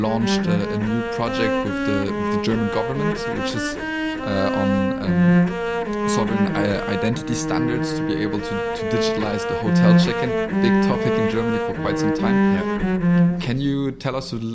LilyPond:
\new Staff \with { instrumentName = "cello" } { \time 4/4 \tempo 4 = 143 gis8 g8 f8 gis8 ais4 c'4 | cis'4 gis4 ais4 gis8 ais8 | c'8 d'8 dis'4 c'2 | f4 ais4 gis4 g8 dis8 |
ais4 dis2. | ais4 a4 ais4 f4 | ais8 a8 g4 a4 ais4 | dis4 g4 gis8 fis8 f4 | }